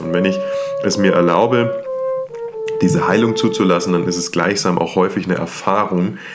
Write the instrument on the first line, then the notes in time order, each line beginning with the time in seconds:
horn
0.00 C#5
0.91 C5
1.39 C#5
1.83 C5
2.30 A#4
2.51 A4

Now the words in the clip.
Und wenn ich es mir erlaube, diese Heilung zuzulassen, dann ist es gleichsam auch häufig eine Erfahrung,